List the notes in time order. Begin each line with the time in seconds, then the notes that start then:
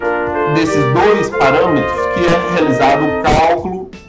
0.00 A#3 D4 F4 A#4
0.33 A3 C5
0.64 G3 G4 A#4 D5
0.98 D#5
1.31 A3 F4 C5 F5
1.64 D#5
1.93 A#3 D5
2.32 A#4
2.60 C4 D#4 D#5
2.94 A4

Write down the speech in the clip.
desses dois parâmetros que é realizado o cálculo